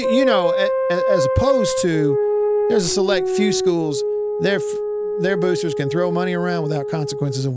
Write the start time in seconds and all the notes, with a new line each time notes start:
0.00 C5
1.90 G#4
2.85 F#4
3.76 G#4